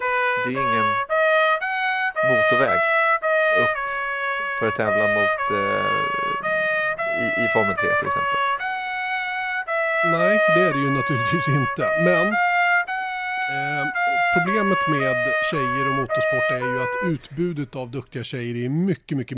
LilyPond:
\new Staff \with { instrumentName = "trumpet" } { \time 4/4 \tempo 4 = 112 b'4 cis''4 dis''4 fis''4 | dis''4 e''4 dis''4 cis''4~ | cis''4 dis''4 cis''2 | dis''4 e''4. d''8 cis''4 |
fis''2 e''4 dis''4 | cis''2 dis''4 f''4 | fis''2 f''4 cis''4 | dis''4 cis''4 dis''4 b'4 | }